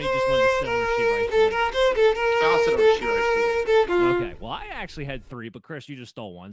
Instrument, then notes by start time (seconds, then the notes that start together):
violin
0.00 C5
0.64 A#4
1.31 A4
1.50 A#4
1.73 C5
1.95 A4
2.15 A#4
2.76 A4
3.01 A#4
3.65 A4
3.88 F4